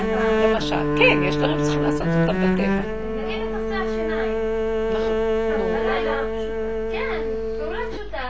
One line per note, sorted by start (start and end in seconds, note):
0.00 0.57 A3
0.59 2.00 D3
2.02 2.30 E3
2.30 2.58 F#3
2.58 2.81 G3
2.81 7.91 A3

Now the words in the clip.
למשל. כן, יש דברים שצריכים לעשות אותם בטבע. נגיד לצחצח שיניים. נכון. נו. בלילה. כן, פעולה פשוטה.